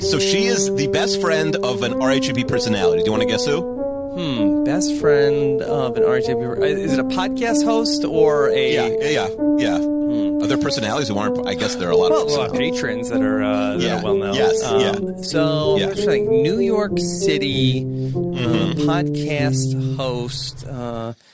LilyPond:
\new Staff \with { instrumentName = "tuba" } { \time 4/4 \tempo 4 = 96 g2. c'4 | b8 a8 b4 cis'4 d'4 | a4 ais8 a8 ais8 g8 c'4 | d'4 a2 d'4~ |
d'4 cis'4 b4 a4 | b4 c'4 f8 g8 a8 g8 | fis8 d8 g8 gis8 a8 g8 f8 g8 | c4 f8 e8 d4 c4 | }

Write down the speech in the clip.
So she is the best friend of an RHAP personality. Do you want to guess who? hmm, best friend of an RJP. uh, Is it a podcast host or a? Yeah. Yeah. Yeah. Other personalities who aren't, I guess there are a lot well, of a lot of patrons that are uh, that Yeah. are well known. Um, Yes, yeah. So Yeah. I'm just trying. New York City uh, Mhm. podcast host. Uh,